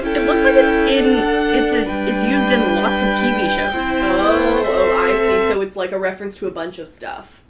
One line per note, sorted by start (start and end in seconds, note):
0.00 0.92 C#4
0.00 0.95 E4
0.00 1.85 A4
0.00 0.95 G5
0.92 1.85 D4
0.92 3.72 D4
0.92 1.87 F#5
1.85 3.73 G3
1.85 3.70 B4
1.85 4.63 G5
3.72 4.19 C4
3.72 4.63 E4
3.72 5.57 C5
4.19 4.65 B3
4.63 5.57 C4
4.63 5.55 A4
4.63 5.55 E5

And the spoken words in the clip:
It looks like it's in. It's a. It's used in lots of TV shows. oh, oh, I see. So it's like a reference to a bunch of stuff.